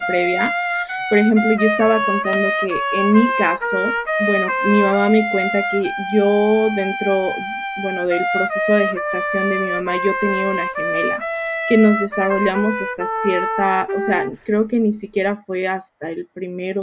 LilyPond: \new Staff \with { instrumentName = "trumpet" } { \time 4/4 \tempo 4 = 134 f''2 fis''4 f''8 dis''8 | cis''4 dis''4 cis''4 c''4 | ais'4 dis''4 c''4 f''4~ | f''4 g''2.~ |
g''2 f''4 dis''4 | d''2 c''2 | d''4 e''2 d''8 c''8 | b'4 a'2 g'4 | }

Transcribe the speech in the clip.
previa. Por ejemplo, yo estaba contando que en mi caso, bueno, mi mamá me cuenta que yo dentro, bueno, del proceso de gestación de mi mamá, yo tenía una gemela que nos desarrollamos hasta cierta, o sea, creo que ni siquiera fue hasta el primero